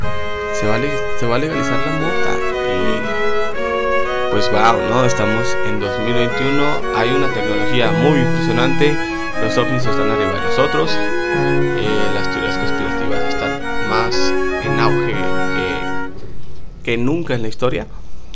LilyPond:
<<
  \new Staff \with { instrumentName = "violin" } { \time 4/4 \tempo 4 = 119 dis''2. e''4 | fis''8. e''16 dis''4 e''4 cis''4 | dis''4 cis''2~ cis''8 dis''8~ | dis''8 f''4 fis''2 gis''8~ |
gis''2.~ gis''8 e''8~ | e''8 fis''4 gis''4. fis''4~ | fis''2 f''4 fis''4 | gis''2 fis''2 | }
  \new Staff \with { instrumentName = "trumpet" } { \time 4/4 c''2. cis''4~ | cis''4 b'2 cis''4~ | cis''8 b'4 ais'2 b'8~ | b'4. cis''4 b'4.~ |
b'2 cis''8 dis''4 cis''8~ | cis''4. b'2 ais'8~ | ais'2 gis'4 ais'4 | b'8 cis''16 dis''16 cis''8 b'8 ais'2 | }
  \new Staff \with { instrumentName = "viola" } { \time 4/4 gis'1 | fis'2 gis'4 fis'4~ | fis'1~ | fis'8 gis'4 fis'4 dis'4 e'8~ |
e'2~ e'8 dis'4 gis'8~ | gis'8 ais'4 dis'8 f'4. cis'8~ | cis'2.~ cis'8 fis'8~ | fis'4 f'4 cis'2 | }
  \new Staff \with { instrumentName = "double bass" } { \time 4/4 gis2. cis'4 | ais4 b8 a8 gis4 ais4 | b4 fis2~ fis8 b8 | ais8 gis4 ais4 b4 e8~ |
e4. e'4 c'4 cis'8~ | cis'8 ais4 gis4 cis4 fis8~ | fis4 gis8 ais8 b8 cis'8 ais8 fis8 | cis'4 cis4 fis2 | }
>>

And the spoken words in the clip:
Se va, a se va a legalizar la mota. Y. Pues wow, ¿no? Estamos en 2021. Hay una tecnología muy impresionante. Los ovnis están arriba de nosotros. Eh, las teorías conspirativas están más en auge que, que nunca en la historia.